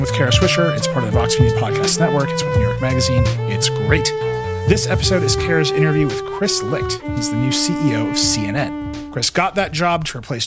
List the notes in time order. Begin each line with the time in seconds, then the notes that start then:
0.00 B4
0.27 D5
0.81 C5
0.93 B4
1.10 A4
1.66 G4
1.94 A4
2.21 B4
2.77 C5
3.36 A4
5.03 G4
6.43 F#4
7.01 D4